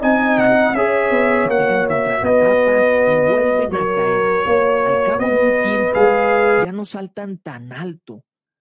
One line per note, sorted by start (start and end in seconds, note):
0.00 0.73 C4
0.00 0.75 D#4
0.00 0.74 D#5
0.00 0.39 G#5
0.39 0.75 F#5
0.73 1.10 C#4
0.73 1.50 G#4
0.73 2.21 C#5
0.73 1.49 E5
1.10 1.47 B3
1.47 2.21 A#3
1.47 5.93 F#4
1.47 1.87 F#5
1.89 2.24 E5
2.21 3.69 B3
2.21 3.69 B4
2.21 3.71 D#5
3.69 4.43 F#3
3.69 4.46 A#4
3.69 5.19 C#5
4.46 5.18 A#3
4.46 5.19 C#5
5.18 5.92 B3
5.18 6.65 B4
5.18 5.93 D#5
5.93 6.65 G#3
5.93 6.65 G#4
5.93 6.65 F5